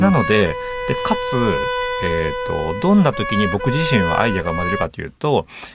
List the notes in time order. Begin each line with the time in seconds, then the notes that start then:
0.00 C#5
0.44 B4
3.12 C#5
3.59 B4
4.44 C#5